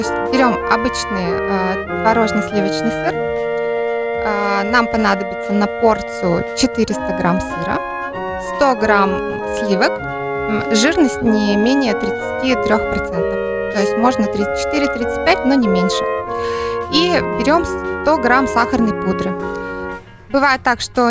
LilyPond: <<
  \new Staff \with { instrumentName = "trumpet" } { \time 4/4 \tempo 4 = 96 ais'8 c''8 d''4 dis''4 f''4 | g''4 f''2.~ | f''2. gis''4~ | gis''4 ais''4 gis''4. fis''8 |
f''4. fis''8 gis''4 fis''4 | f''4 dis''2 f''4 | fis''4 f''8 dis''8 cis''4 c''4 | ais'4 c''4 cis''4 ais'4 | }
  \new Staff \with { instrumentName = "horn" } { \time 4/4 f'4 ais'2 c''8 d''8 | dis''4 d''2.~ | d''2. dis''4 | cis''2. c''4 |
gis'2. ais'8 c''8 | cis''2 c''4 cis''4~ | cis''4 c''4 ais'4 gis'4 | fis'4 gis'2~ gis'8 fis'8 | }
  \new Staff \with { instrumentName = "trombone" } { \time 4/4 d'8 dis'8 f'4 g'4 gis'4 | ais'1~ | ais'2. dis'4 | f'4 fis'8 f'8 dis'8 cis'8 dis'4 |
cis'2 dis'4 cis'8 dis'8 | f'8 cis'8 ais'4 gis'2 | cis'8 dis'8 f'2~ f'8 dis'8 | cis'4 dis'4 cis'2 | }
  \new Staff \with { instrumentName = "tuba" } { \time 4/4 ais2 g4 f4 | dis4 ais2.~ | ais2. c'4 | cis'4 fis4 gis2 |
cis4 cis'4 c'4 ais4 | gis4 g4 gis4 cis'4 | ais4 a4 ais4 f4 | fis2 f4 fis4 | }
>>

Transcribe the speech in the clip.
есть берем обычный а, творожный сливочный сыр. А, нам понадобится на порцию 400 грамм сыра, 100 грамм сливок, жирность не менее 33%. То есть можно 34-35, но не меньше. И берем 100 грамм сахарной пудры. Бывает так, что